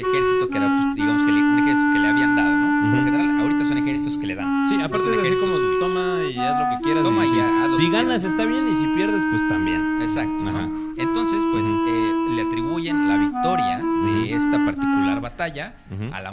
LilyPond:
\new Staff \with { instrumentName = "clarinet" } { \time 4/4 \tempo 4 = 126 fis'4 cis'4 d'2~ | d'1~ | d'4~ d'16 cis'4 fis'4.~ fis'16~ | fis'4~ fis'16 b4 e'4.~ e'16~ |
e'4~ e'16 dis'2~ dis'8.~ | dis'2. e'4~ | e'2. d'4 | b4 e'4 d'4 cis'4 | }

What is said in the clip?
ejército, que era, pues, digamos, que le- un ejército que le habían dado, ¿no? Por lo general, ahorita son ejércitos que le dan. Sí, aparte de así como suyos. toma y haz lo que quieras. Toma y y si ya, haz lo si que ganas está bien y si pierdes, pues también. Exacto. Entonces, pues, eh, le atribuyen la victoria de esta particular batalla a la